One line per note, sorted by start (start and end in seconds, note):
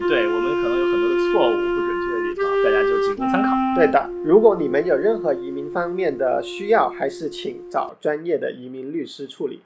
0.00 2.36 F4
2.36 3.15 G4
3.17 3.95 C4
3.95 7.89 F4